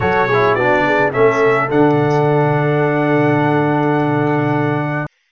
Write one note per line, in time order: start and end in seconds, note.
0.00 0.54 F#3
0.00 0.28 F#4
0.00 0.27 A4
0.00 0.54 C#5
0.27 0.59 E4
0.27 0.55 G#4
0.54 1.11 B3
0.54 1.12 D4
0.54 0.84 F#4
0.54 1.11 D5
0.86 1.12 G#4
1.12 1.70 A3
1.12 1.69 C#4
1.12 5.07 A4
1.12 1.69 E5
1.69 5.07 D3
1.69 5.07 D4
1.69 5.07 F#5